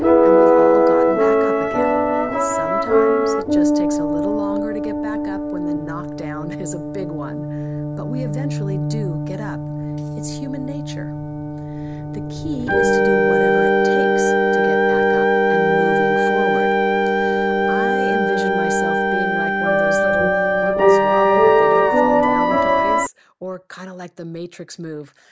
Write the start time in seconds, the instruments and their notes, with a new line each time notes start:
0.00 trombone B3, tuba E4, horn G#4, trumpet E5
1.13 tuba A3, trombone C#4, horn A4
1.71 tuba B3, trombone D4
2.30 tuba C#4, trombone E4
2.87 tuba A3, trombone C#4
3.44 trombone D4, tuba D4, trumpet F#5
5.75 tuba D3
12.67 tuba G3, horn A#4, trumpet G5
19.63 horn D5
20.18 tuba F#3
20.77 tuba G3, trombone G4, trumpet A#5
21.34 tuba A3
21.91 tuba B3, trombone D4
22.21 trumpet B5
22.49 tuba C#4, trombone E4